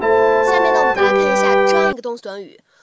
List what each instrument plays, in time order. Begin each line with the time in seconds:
0.00 tuba A3, trombone E4, horn C5, trumpet A5
0.46 trombone F#4
0.95 tuba G3, trombone G4, horn B4, trumpet G5